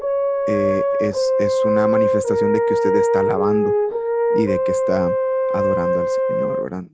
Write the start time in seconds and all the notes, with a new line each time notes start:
0.00 C#5
1.13 C5
2.24 A#4
3.34 G#4
3.91 A#4
4.46 C5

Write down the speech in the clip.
eh, es, es, una manifestación de que usted está alabando y de que está adorando al Señor, ¿verdad?